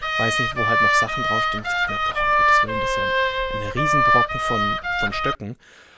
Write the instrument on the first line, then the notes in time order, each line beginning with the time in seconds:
oboe
0.01 D#5
0.55 D5
1.07 D#5
1.64 F5
1.87 D#5
2.14 D5
2.67 C5
3.75 D5
4.28 D#5
4.83 F5
5.11 D#5